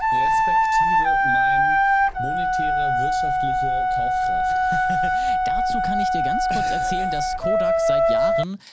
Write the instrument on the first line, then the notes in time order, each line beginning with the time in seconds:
flute
0.00 A5
1.04 G5
2.12 F#5
7.40 E5